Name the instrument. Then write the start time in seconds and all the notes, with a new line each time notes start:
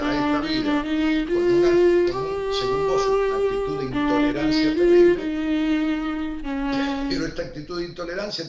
viola
0.00 D4
0.42 D#4
0.64 D4
0.83 D#4
1.28 F4
2.12 G4
3.92 D4
4.35 D#4
4.76 F4
5.17 D#4
6.43 C#4